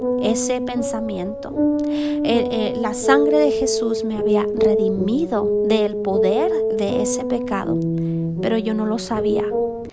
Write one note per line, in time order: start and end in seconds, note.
0.00 0.75 B3
0.75 1.51 C#4
1.55 2.31 D4
2.31 3.01 B3
3.01 4.15 A3
4.16 4.54 G#3
4.56 4.94 A3
4.97 5.34 F#3
5.34 6.10 G#3
6.11 6.87 A3
6.88 7.63 B3
7.63 8.36 E3
8.36 9.12 F#3
9.15 9.51 G#3
9.51 9.89 A#3